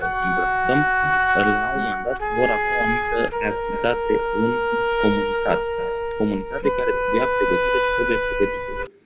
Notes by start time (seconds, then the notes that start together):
0.00 F#4
2.19 G#4
3.31 A#4
6.63 B4